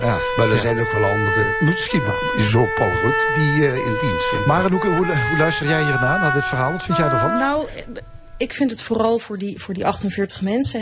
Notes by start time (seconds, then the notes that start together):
0.00 B4
0.65 A4
1.88 B4
2.52 A4
3.75 B4
4.71 A4
5.01 G#4
5.64 F#4
6.88 E4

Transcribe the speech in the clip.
Ja. Maar er Ja. zijn nog wel andere, misschien zo Paul Rut, die eh, in dienst zijn. Maar hoe, hoe, hoe luister jij hiernaar, naar dit verhaal? Wat vind jij ervan? Nou, ik vind het vooral voor die, voor die 48 mensen.